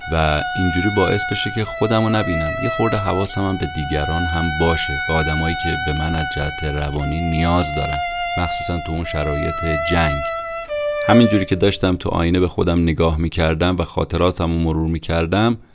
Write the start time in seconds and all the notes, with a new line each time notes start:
0.00 F#5
1.64 E5
3.28 F#5
6.99 F5
9.03 E5
10.68 D5